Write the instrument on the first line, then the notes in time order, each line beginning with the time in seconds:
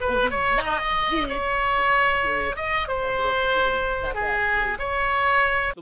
oboe
0.00 B4
0.30 C#5
0.64 D#5
1.29 C#5
2.56 D#5
2.88 C5
4.14 G#4
4.78 C#5